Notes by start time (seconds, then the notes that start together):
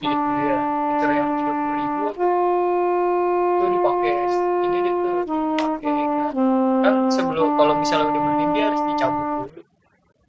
0.00 D4
2.14 F4
5.25 D#4
5.79 D4
6.32 C4
7.34 D4